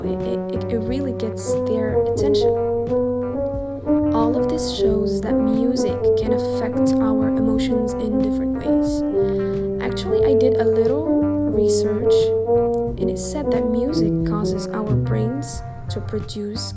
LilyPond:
\new Staff \with { instrumentName = "tuba" } { \time 4/4 \tempo 4 = 125 fis2. b4 | ais8 gis8 ais4 b4 cis'4 | d'4 b4 g4 c'4 | b8 a8 b4 c'2 |
b4 c'4 d'4 g4~ | g4 a2 d'4 | gis4 a4 ais4 fis4 | b4 e4 fis4 b,4 | }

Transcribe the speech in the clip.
it, it, it really gets their attention. All of this shows that music can affect our emotions in different ways. Actually, I did a little research and it said that music causes our brains to produce